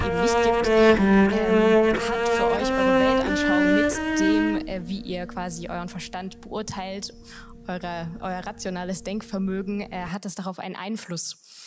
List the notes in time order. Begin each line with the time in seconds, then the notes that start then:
0.00 A#3
0.64 A3
0.98 G3
1.30 A3
1.96 A#3
2.60 C4
3.26 D4
3.93 D#4
4.57 A#3